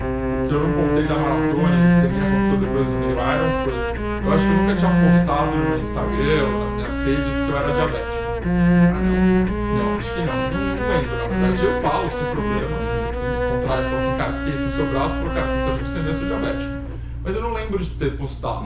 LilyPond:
\new Staff \with { instrumentName = "cello" } { \time 4/4 \tempo 4 = 114 c4 d4 dis4 f4 | g4 c4 c'4 ais8 gis8 | g4 f4 dis4 gis4~ | gis4 cis'4. b8 ais4 |
f4 fis4 gis4 ais8 c'8 | cis'8 b8 ais8 fis8 b8 ais8 b8 gis8 | ais4 b4 c'4 cis'4~ | cis'4 c'4 cis'2 | }